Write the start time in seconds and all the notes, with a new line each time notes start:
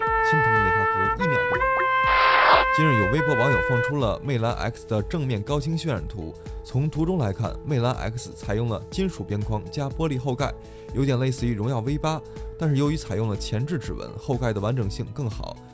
0.00 A4
1.19 B4
1.58 C5
3.16 B4
3.94 A4